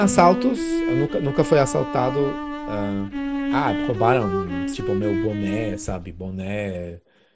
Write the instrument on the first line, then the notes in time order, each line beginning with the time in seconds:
viola
0.00 B3
0.56 E4
1.08 D4
3.12 C#4
3.65 D4
3.94 F#4
4.20 G4
4.47 C#4
4.77 F#4
5.01 E4
5.28 D#4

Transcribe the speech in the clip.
assaltos. Eu nunca nunca foi assaltado. Uh, ah, roubaram tipo meu boné, sabe? Boné,